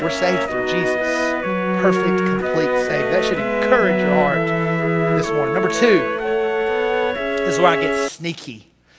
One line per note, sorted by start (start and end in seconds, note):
0.00 0.48 A#3
0.00 0.48 C#4
0.00 0.48 C#5
0.00 0.47 E5
0.47 1.44 B3
0.47 0.95 D#4
0.47 0.96 F#4
0.47 1.42 D#5
0.96 1.42 E4
0.96 1.93 B4
1.42 2.39 F#3
1.42 3.33 F#4
1.42 2.37 C#5
1.93 2.40 A#4
2.40 2.86 B3
2.40 4.30 B4
2.40 3.35 D#5
2.86 3.34 A3
3.34 3.80 G#3
3.34 4.29 B3
3.34 5.23 E5
3.80 4.27 F#3
4.29 5.24 E3
4.29 6.19 E4
4.29 4.78 A4
4.78 5.24 G#4
5.23 6.67 A3
5.23 5.72 A4
5.23 6.18 C#5
5.73 6.20 B4
6.19 7.15 A4
6.19 8.08 C#5
6.19 7.14 F#5
6.67 7.15 B3
7.14 8.08 C#4
7.14 8.08 G#4
7.14 8.08 E5